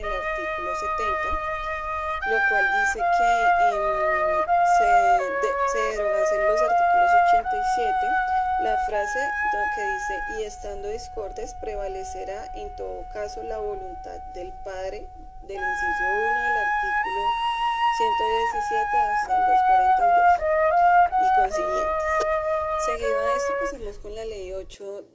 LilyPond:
\new Staff \with { instrumentName = "flute" } { \time 4/4 \tempo 4 = 81 dis''2. g''4 | f''4 dis''4 f''4 cis''4 | dis''4 f''4 fis''2 | gis''2 fis''2~ |
fis''1~ | fis''4 gis''2 ais''4~ | ais''4 gis''4 fis''4 f''8 dis''8 | f''8 fis''8 dis''2 cis''4 | }